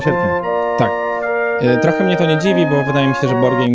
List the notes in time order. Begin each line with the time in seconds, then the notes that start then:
0.00 F3 F4 C5 A5
0.41 A#3 D5 A#5
1.21 A#4 F5
1.63 D#4 D#5 G5
2.03 C#4
2.43 C4 D#4 G#5
2.85 C#4 F4 C#5
3.24 F#3 F#4 A#5
3.45 F4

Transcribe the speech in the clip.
sierpnia. Tak. Y, Trochę mnie to nie dziwi, bo wydaje mi się, że Board Game